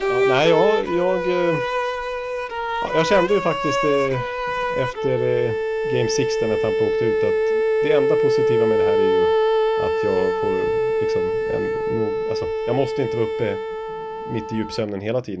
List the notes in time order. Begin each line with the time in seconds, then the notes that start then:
0.00 G4
0.43 A4
0.85 B4
2.49 A#4
2.88 B4
3.28 C#5
4.12 B4
4.95 A4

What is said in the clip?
Ja, nej, jag... jag eh, ja, jag kände ju faktiskt eh, efter eh, Game 6 när Tampa åkte ut att det enda positiva med det här är ju att jag får eh, liksom en... Nog, alltså, jag måste inte vara uppe mitt i djupsömnen hela tiden.